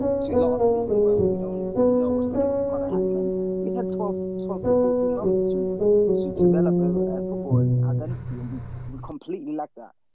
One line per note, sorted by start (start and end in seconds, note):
0.00 0.29 C#4
0.32 0.58 B3
0.58 0.87 A#3
0.89 1.17 G#3
1.18 1.75 F#3
1.75 2.33 B3
2.34 2.90 C#4
2.90 4.63 F#3
4.64 5.21 B3
5.22 5.79 F#3
5.79 6.06 G#3
6.06 6.35 F#3
6.38 6.93 F3
6.93 7.50 F#3
7.50 8.07 B2